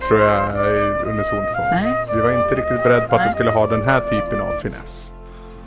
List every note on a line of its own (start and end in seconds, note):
0.00 0.51 C5
0.54 1.03 D5
1.03 1.53 D#5
1.53 1.79 F5
1.81 2.07 D#5
2.07 2.55 D5
2.55 3.07 D#5
3.08 3.33 F5
3.33 3.59 D#5
3.60 4.62 D5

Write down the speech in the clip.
tror jag unisont för oss. Nej. Vi var inte riktigt beredda på att nej. det skulle ha den här typen av finess.